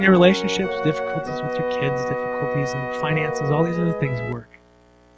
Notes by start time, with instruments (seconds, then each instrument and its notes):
0.00 tuba F#3, trombone C#4, horn A#4, trumpet F#5
0.61 tuba A#3, trombone F#4, horn C#5
1.25 tuba B3, horn B4, trumpet D#5
3.10 tuba A#3
3.71 tuba G#3, trombone G#4
4.04 trumpet E5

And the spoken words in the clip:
your relationships, difficulties with your kids, difficulties in finances, all these other things work.